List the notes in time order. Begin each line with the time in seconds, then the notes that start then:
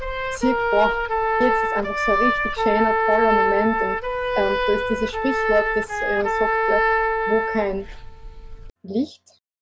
0.00 C5
0.41 A#4
1.09 A4
1.84 D5
2.56 A4
4.02 B4
5.13 A4
5.88 G#4
6.24 A4